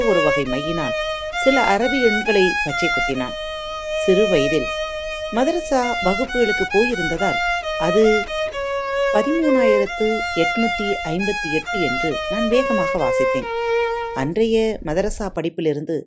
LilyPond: \new Staff \with { instrumentName = "violin" } { \time 4/4 \tempo 4 = 134 cis''4 dis''2 f''4 | fis''4 gis''4 f''4 dis''4~ | dis''1~ | dis''4 f''4 fis''4 gis''8 fis''8 |
f''4 dis''4 f''8 dis''8 cis''4~ | cis''4 c''4 f''2~ | f''4 gis''4 f''4 dis''4 | cis''4 c''4 ais'2 | }